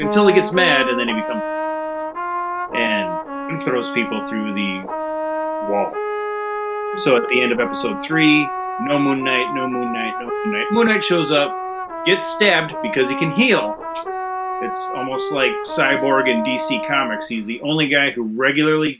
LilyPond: \new Staff \with { instrumentName = "trombone" } { \time 4/4 \tempo 4 = 111 gis4 c'4 dis'2 | f'4 dis'4 cis'2~ | cis'4 dis'2 gis'4~ | gis'2 cis'4 fis'4~ |
fis'4 f'4 fis'4 gis'4~ | gis'4 fis'4 e'4. dis'8 | cis'4 dis'8 e'8 fis'2 | g'8 gis'8 dis'2. | }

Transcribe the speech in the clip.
until he gets mad, and then he becomes and throws people through the wall. So at the end of episode three, no Moon Knight, no Moon Knight, no Moon Knight. Moon Knight shows up, gets stabbed because he can heal, it's almost like Cyborg in DC Comics. He's the only guy who regularly